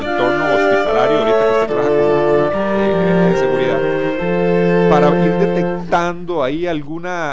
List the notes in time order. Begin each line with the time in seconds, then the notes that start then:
0.00 D4 F4 D5 F5
0.44 G4
0.84 A3 A4 E5
1.27 C#5
1.67 D3 F4 A4 D5
2.52 G3 G4 A#4
2.92 F3
3.31 D#3 C5
4.16 F3 F4 A4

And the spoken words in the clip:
entorno hospitalario, ahorita que usted trabaja como, como eh, gerente de seguridad, para ir detectando ahí alguna,